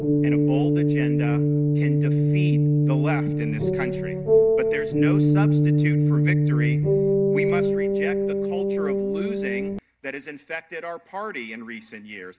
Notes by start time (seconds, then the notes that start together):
0.00 D3
3.60 F#3
4.25 A3
4.91 D3
6.83 G3